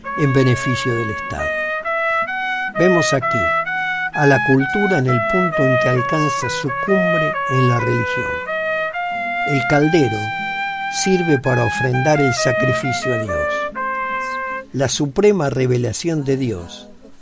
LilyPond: \new Staff \with { instrumentName = "trumpet" } { \time 4/4 \tempo 4 = 131 cis''2. dis''4 | e''4 fis''4 dis''4 e''4 | fis''4 gis''4 fis''4 e''4 | dis''4 cis''4 b'8 cis''8 dis''4 |
cis''4 b'4. dis''4 f''8~ | f''4. g''2~ g''8~ | g''4 gis''4 g''8 f''8 dis''4 | f''8 dis''8 d''4 c''2 | }